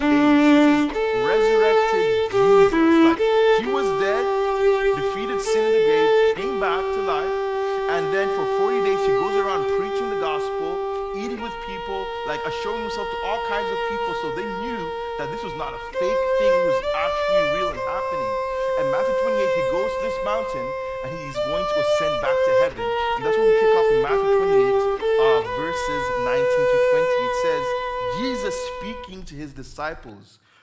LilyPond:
\new Staff \with { instrumentName = "violin" } { \time 4/4 \tempo 4 = 66 d'4 a'4. g'8 e'8 a'8 | g'2 a'4 g'4~ | g'1~ | g'8 ais'2.~ ais'8~ |
ais'4. c''4 d''4 c''8~ | c''2.~ c''8 d''8~ | d''8 c''8 ais'8 a'4 g'4 a'8 | b'1 | }